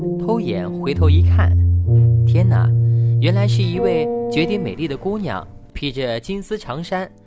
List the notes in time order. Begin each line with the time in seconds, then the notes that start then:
0.00 F3
0.94 F2
1.86 A#2
3.74 A#3